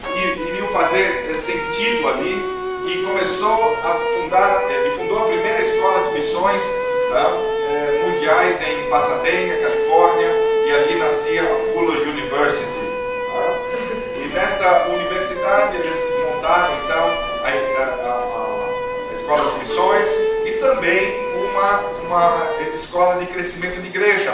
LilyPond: \new Staff \with { instrumentName = "violin" } { \time 4/4 \tempo 4 = 84 cis''8 b'4. ais'4 fis'4~ | fis'4 ais'4 b'4 a'4~ | a'4 b'4 a'2 | b'4 a'2.~ |
a'4 b'2. | d''4. c''8 b'4 d''4~ | d''8 c''8 b'2~ b'8 a'8~ | a'4 b'2 ais'4 | }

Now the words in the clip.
iriam fazer eh, sentido ali, e começou a fundar, ele fundou a primeira escola de missões tá, eh, mundiais em Pasadena, Califórnia, e ali nascia a Fuller University. Tá? E nessa universidade eles montaram então a, a, a, a escola de missões e também uma, uma escola de crescimento de igreja,